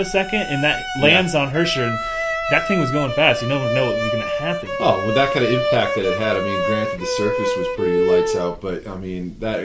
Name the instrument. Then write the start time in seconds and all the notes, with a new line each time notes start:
violin
0.00 F#5
1.53 E5
3.07 D5
4.66 C#5
5.40 D5
5.80 C#5
6.03 D5
6.19 C#5
7.00 B4
7.76 A4